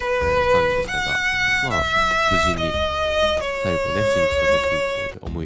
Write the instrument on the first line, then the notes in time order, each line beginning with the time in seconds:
violin
0.00 B4
0.87 F#5
1.70 E5
2.57 D#5
3.41 C#5